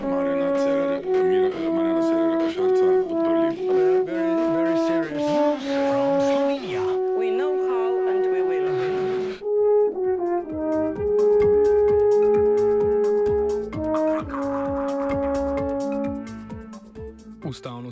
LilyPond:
\new Staff \with { instrumentName = "horn" } { \time 4/4 \tempo 4 = 118 cis'2 fis'4 e'4~ | e'4 fis'4 e'4 fis'4 | e'2 d'4 cis'4~ | cis'4 fis'2.~ |
fis'2~ fis'8 gis'4 fis'8 | f'8 dis'4 gis'2~ gis'8~ | gis'2. dis'4 | cis'1 | }